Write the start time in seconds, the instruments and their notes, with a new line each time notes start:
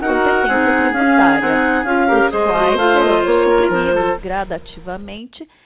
0.00 bassoon D#4, clarinet F#4 F#5, oboe A#4
0.47 bassoon C4, clarinet D#4, oboe G#4
0.92 bassoon C#4, clarinet C#4 F5
1.37 bassoon C4, clarinet D#4 F#5
1.83 bassoon C#4, clarinet F4 F5
2.07 clarinet G4, oboe A#4
2.30 bassoon G#3, clarinet G#4 D#5, oboe C5
2.54 clarinet F#4
2.75 bassoon A3, clarinet F4 F5
3.00 clarinet D#5
3.23 bassoon A#3, clarinet C#5
3.49 oboe A#4
3.69 bassoon F3, clarinet C5
3.95 oboe A4